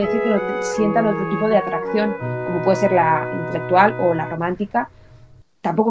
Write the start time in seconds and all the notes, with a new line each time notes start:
0.00 G#3 G#4 B4 E5
0.36 F#3 F#5
0.76 E3 C#5
1.09 A#4
1.28 G#4
1.47 F#3 F#4 A#4
1.83 C#4 B4
2.18 B2 D#4 F#4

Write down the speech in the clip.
decir que no sientan otro tipo de atracción, como puede ser la intelectual o la romántica. Tampoco